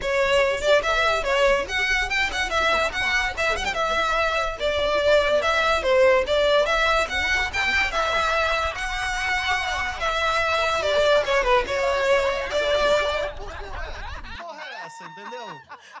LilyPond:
\new Staff \with { instrumentName = "violin" } { \time 4/4 \tempo 4 = 144 cis''4. d''8 e''4 cis''4 | fis''4 g''8 fis''8 e''4 fis''4 | e''8 fis''16 g''16 e''2 d''4~ | d''4 e''4 c''4 d''4 |
e''4 fis''4 g''4 e''4~ | e''4 fis''2. | e''2 d''4 cis''8 b'8 | cis''2 d''2 | }